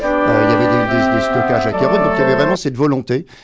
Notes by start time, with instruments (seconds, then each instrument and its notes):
0.00 bassoon B3, clarinet D4, oboe G4, flute D5
0.86 clarinet C4, bassoon C4, flute E5
1.27 clarinet B3
1.71 bassoon F#3, clarinet A3, oboe A4, flute D5
2.17 flute C5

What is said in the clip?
Euh, il y avait des, stockages à donc il y avait vraiment cette volonté